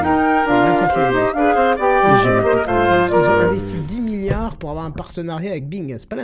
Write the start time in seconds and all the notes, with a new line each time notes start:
0.00 D#4 A#4 G5
0.44 D4 F4 F5
0.88 G4 C5
0.94 C4
1.12 D#4 D#5
1.33 D4 G#4 B4 F5
1.54 C4 C5
1.75 B3 G4 D5 G5
2.02 G3
2.22 C4 D#5
2.42 A#3 C5
2.54 A#4
2.65 A3 F4 C5 F5
2.88 F3
3.08 A#3 A#4 D5